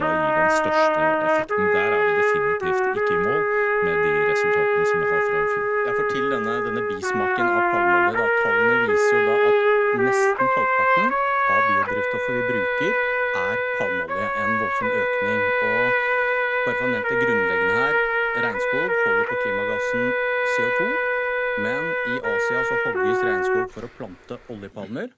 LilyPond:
\new Staff \with { instrumentName = "trumpet" } { \time 4/4 \tempo 4 = 81 dis'2 gis'4. fis'8 | gis'1~ | gis'4. fis'8 f'4 ais'4 | gis'4. g'8 c''4 cis''4 |
b'2. cis''4 | b'2. ais'4~ | ais'4 b'8 ais'8 b'2~ | b'2 ais'4 fis'4 | }